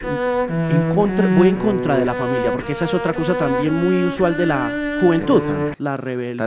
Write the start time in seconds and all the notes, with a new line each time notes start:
0.03 B3
0.48 E3
1.07 F#3
1.55 B2
2.06 B3
2.61 A#3
3.14 B3
3.65 C#4
4.20 D4
5.21 D3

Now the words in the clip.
En contra, voy en contra de la familia, porque esa es otra cosa también muy usual de la juventud, la rebeldía.